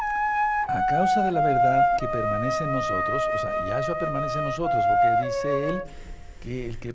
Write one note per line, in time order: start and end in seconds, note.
0.00 0.65 G#5
0.65 1.31 F#5
1.33 1.98 F5
1.98 4.59 D#5
4.62 5.22 F5
5.22 5.87 C#5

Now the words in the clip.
A causa de la verdad que permanece en nosotros, o sea, Yahshua permanece en nosotros, porque dice él que el que